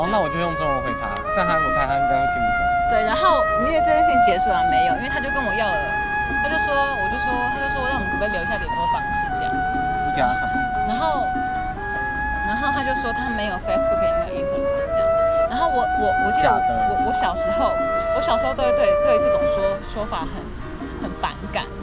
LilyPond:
\new Staff \with { instrumentName = "flute" } { \time 4/4 \tempo 4 = 97 cis''2 dis''4 f''4~ | f''4 dis''4 f''4 fis''4 | gis''1~ | gis''2 ais''8 gis''8 fis''4~ |
fis''2. gis''4~ | gis''2 e''4 cis''4 | e''4 fis''2. | e''2 d''2 | }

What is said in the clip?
哦，那我就用中文回他，但他我猜他应该会听不懂。对，然后因为这件事情结束了没有？因为他就跟我要了，他就说，我就说，他就说，那我们可不可以留下联络方式这样？你给他什么？然后，然后他就说他没有 Facebook 也没有 Instagram 这样。然后我我我记得我我我小时候，我小时候对对对这种说说法很很反感，